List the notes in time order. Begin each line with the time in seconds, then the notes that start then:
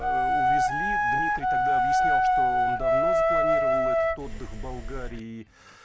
0.00 F#5
0.68 G#5
1.40 F#5
2.78 E5